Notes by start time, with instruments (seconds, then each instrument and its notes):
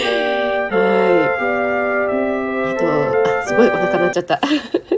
0.00 tuba A#3, trombone G4, horn D5, trumpet G5
0.70 tuba A3, trombone A4, horn C5, trumpet F5
1.38 tuba B3, trombone G4, horn D5
2.07 tuba C4, trumpet E5
2.44 horn C5
2.75 tuba B3, trombone A4
3.10 tuba A3, trumpet F5
3.45 tuba B3, trombone G4, horn D5, trumpet G5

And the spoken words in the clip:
はい。えっと、あ、すごいお腹鳴っちゃった。